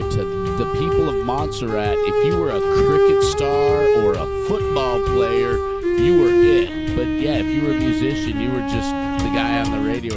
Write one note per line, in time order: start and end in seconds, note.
0.00 1.66 G4
1.67 2.50 G#4
2.50 3.31 G4
3.31 4.15 G#4
4.17 5.82 G4
5.82 6.66 F4
6.67 8.31 D#4
8.31 9.98 C#4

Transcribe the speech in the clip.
To the people of Montserrat, if you were a cricket star or a football player, you were it. But yeah, if you were a musician, you were just the guy on the radio